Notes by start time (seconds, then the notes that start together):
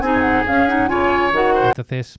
0.00 C4 D#4 G#4 G#5
0.21 F#5
0.47 C#4 F5
0.67 D#4 F#5
0.87 C#3 F4 C#5 G#5
1.32 D#3 F#4 F#5
1.54 C5